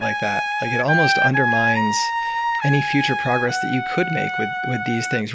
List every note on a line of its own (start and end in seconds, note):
0.00 0.85 G#5
0.87 1.30 G5
1.32 1.74 G#5
1.74 2.61 A#5
2.61 3.48 G#5
3.48 5.22 F#5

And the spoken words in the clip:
like that, like it almost undermines any future progress that you could make with with these things.